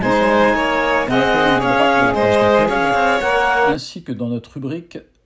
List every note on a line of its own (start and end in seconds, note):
0.00 0.54 G#3
0.00 1.07 D#4
0.00 0.54 C5
0.00 1.07 G#5
0.54 1.07 A#3
0.54 1.08 C#5
1.08 1.62 C4
1.08 3.21 G#4
1.08 1.59 D#5
1.08 1.62 F#5
1.59 2.14 C#4
1.59 2.13 C#5
1.59 2.13 F5
2.13 2.68 G#3
2.13 2.67 C5
2.13 2.67 D#5
2.67 2.93 C#4
2.67 3.74 C#5
2.67 3.20 F5
2.93 3.20 C4
3.20 3.75 A#3
3.20 3.74 A#4
3.20 3.73 F#5